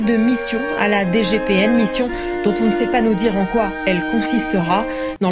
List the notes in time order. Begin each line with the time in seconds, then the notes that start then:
0.00 A#3 A#4 C#5 G5
1.01 C4 D#4 C5 G#5
2.05 D4 F4 A#4 F5
3.09 D#4 G5
4.64 C5